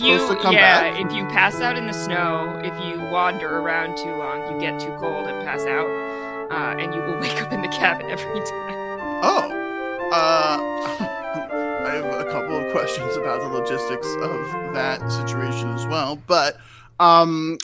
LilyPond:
<<
  \new Staff \with { instrumentName = "trumpet" } { \time 4/4 \tempo 4 = 120 cis''2 b'2~ | b'2 g''4 fis''4~ | fis''2 g''4 e''4~ | e''4 d''2 a''4 |
ais''2 a''4 g''4 | a''4 ais''4 a''8 g''8 f''4 | g''8 f''8 dis''4 f''8 dis''8 d''4 | c''2 ais'2 | }
  \new Staff \with { instrumentName = "horn" } { \time 4/4 a'2. gis'4~ | gis'2 a'2~ | a'2 b'4 a'4~ | a'2. d''4~ |
d''2.~ d''8 c''8~ | c''4 d''4 e''4 d''4~ | d''4 c''2 ais'4~ | ais'4 a'4 f'2 | }
  \new Staff \with { instrumentName = "trombone" } { \time 4/4 e'4 fis'2 e'4~ | e'2. d'4~ | d'2. cis'4~ | cis'4 fis'2. |
g'2 f'4 g'4 | f'2 e'4 a'4 | g'2 f'2 | g'4 f'8 dis'8 cis'2 | }
  \new Staff \with { instrumentName = "tuba" } { \time 4/4 a8 gis8 fis8 e8 d4 e4~ | e2 cis'4 d'4~ | d'4 d4 g4 a4~ | a4 d2 d'8 c'8 |
ais8 a8 g4 d'4 e'4 | f'8 e'8 d'4 cis'4 d'8 c'8 | b4 c'8 ais8 a4 ais4 | dis4 f4 ais,2 | }
>>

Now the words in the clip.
supposed you to come yeah if you pass out in the snow if you wander around too long you get too cold and pass out uh, and you will wake up in the cabin every time Oh, uh, I have a couple of questions about the logistics of that situation as well, but um,